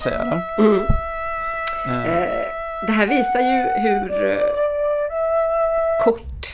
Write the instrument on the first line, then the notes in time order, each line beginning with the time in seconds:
flute
0.00 E5
3.04 F#5
4.07 D5
5.08 E5